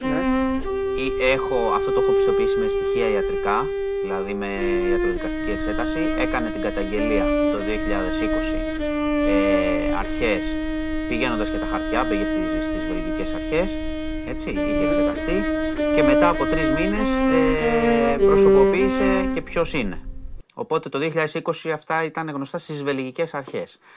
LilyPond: \new Staff \with { instrumentName = "viola" } { \time 4/4 \tempo 4 = 99 c'4 g'2.~ | g'2.~ g'8 f'8~ | f'8 dis'2. d'8~ | d'8 dis'2 d'4.~ |
d'8 dis'2.~ dis'8~ | dis'1 | d'4 dis'4 d'4 dis'4 | c'4 ais4 g4 c'4 | }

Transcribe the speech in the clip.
Ναι. Ή έχω, αυτό το έχω πιστοποιήσει με στοιχεία ιατρικά, δηλαδή με ιατροδικαστική εξέταση. Έκανε την καταγγελία το 2020 ε, αρχές, πηγαίνοντας και τα χαρτιά, πήγε στις, στις βελγικές αρχές, έτσι, είχε εξεταστεί και μετά από τρεις μήνες ε, προσωποποίησε και ποιος είναι. Οπότε το 2020 αυτά ήταν γνωστά στις βελγικές αρχές.